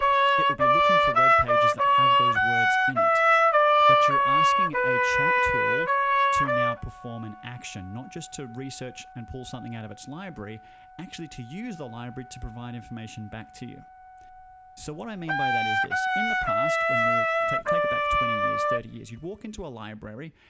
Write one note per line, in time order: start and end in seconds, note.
0.00 0.57 C#5
0.59 1.14 D5
1.14 1.44 E5
1.47 1.76 D5
1.78 2.34 C#5
2.34 2.93 F#5
2.95 3.52 E5
3.52 4.10 D5
4.10 4.68 C#5
4.73 5.86 B4
5.86 6.45 C#5
6.47 6.75 D5
6.75 15.28 F#5
15.28 15.86 G5
15.90 16.46 F#5
16.46 17.64 E5
17.66 18.83 D5